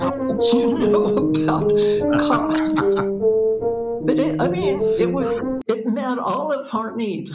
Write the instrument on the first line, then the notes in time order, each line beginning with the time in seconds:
tuba
0.00 C#4
0.19 C4
0.37 A#3
0.80 G#3
1.18 D#3
1.59 G#3
2.00 D4
2.40 D#4
2.80 G3
3.20 A3
3.61 A#3
4.00 D#3
4.41 F3
4.61 G3
4.78 A3
4.97 F3
5.20 A#3
5.41 C4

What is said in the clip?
how much you know about cost. but it, I mean, it was, it met all of our needs.